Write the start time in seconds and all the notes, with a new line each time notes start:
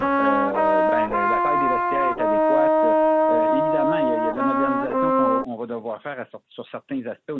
0.00 C#4
0.55 D#4
1.12 F4
2.17 D#4
4.35 C#4
4.91 C4